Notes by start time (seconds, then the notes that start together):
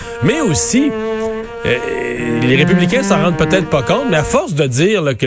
0.01 A#3
0.74 A3
1.44 A#3
2.18 D#3
2.53 F3
2.92 G3
3.28 D#3
3.62 A#3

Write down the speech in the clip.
mais aussi euh, les républicains s'en rendent peut-être pas compte, mais à force de dire là, que